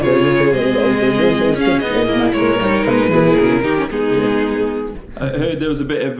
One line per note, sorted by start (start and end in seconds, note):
0.00 0.53 C#3
0.00 0.52 F4
0.00 2.34 G#4
0.00 0.52 C#5
0.53 1.54 G#3
0.53 1.56 C4
0.53 1.57 D#5
1.54 1.80 C#4
1.54 1.82 C#4
1.54 1.79 F5
1.79 2.06 B3
1.79 2.31 D#5
1.85 2.06 D#4
2.06 2.31 A#3
2.06 2.58 E4
2.32 2.59 G#3
2.32 3.09 A#4
2.32 2.84 C#5
2.60 2.83 G3
2.60 3.12 D#4
2.83 3.09 G#3
2.83 3.36 B4
3.09 3.35 E3
3.09 3.63 E4
3.09 3.61 G#4
3.37 3.63 C#3
3.37 3.89 A#4
3.62 3.89 D#3
3.62 3.75 D#4
3.62 3.88 G4
3.75 3.88 C#4
3.89 4.94 G#3
3.89 4.93 B3
3.89 4.94 D#4
3.89 4.94 G#4